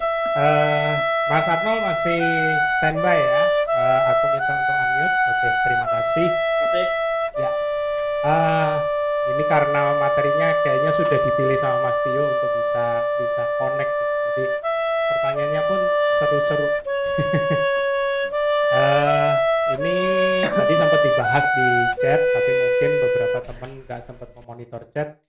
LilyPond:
\new Staff \with { instrumentName = "clarinet" } { \time 4/4 \tempo 4 = 82 e''2. fis''4 | d''4 e''4 fis''2 | e''2 d''2~ | d''1~ |
d''1 | e''4 d''2 cis''4~ | cis''4 d''4 e''4 cis''4 | d''4 fis''4 b'2 | }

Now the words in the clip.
Uh, eh, Mas Arnold masih standby ya. Uh, aku minta untuk unmute. Oke, okay, terima kasih. Masih. Ya. Uh, ini karena materinya kayaknya sudah dipilih sama Mas Tio untuk bisa bisa connect ini. Jadi pertanyaannya pun seru-seru. uh, Ini tadi sempat dibahas di chat, tapi mungkin beberapa teman nggak sempat memonitor chat.